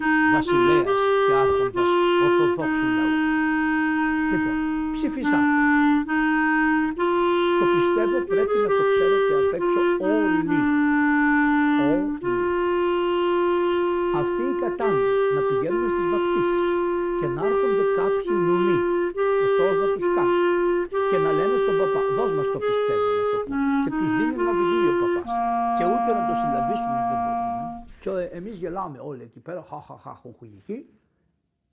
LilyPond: \new Staff \with { instrumentName = "clarinet" } { \time 4/4 \tempo 4 = 69 dis'8 f'8 g'4 f'4 dis'4~ | dis'2 d'4 dis'4 | f'4. g'16 gis'16 g'4 f'8 dis'8 | d'2 f'2~ |
f'4 g'4 f'2 | g'4 f'4 g'4 f'4 | g'2 gis'4 cis'8 dis'8 | f'4 ais2. | }